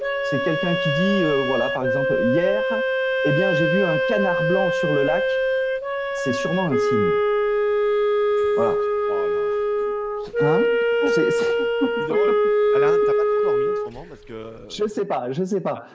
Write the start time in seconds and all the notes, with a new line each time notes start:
0.00 C#5
1.80 C5
5.80 C#5
6.69 G#4
10.33 A#4
12.11 G#4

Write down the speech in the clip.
C'est quelqu'un qui dit, euh, voilà, par exemple, hier, eh bien, j'ai vu un canard blanc sur le lac. C'est sûrement un signe. Voilà. Voilà. Hein? C'est, Alain, t'as pas trop dormi en ce moment parce que. Je sais pas, je sais pas.